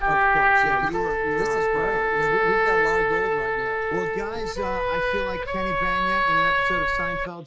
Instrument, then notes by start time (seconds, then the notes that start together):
oboe
0.00 G4
0.93 A4
4.55 B4
5.46 C#5